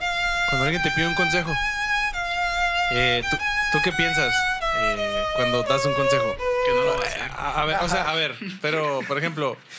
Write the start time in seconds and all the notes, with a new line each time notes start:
0.00 F5
0.73 G5
1.47 G#5
2.13 F5
3.22 G5
3.39 G#5
3.90 F#5
4.60 E5
4.96 D#5
5.66 C#5
6.38 B4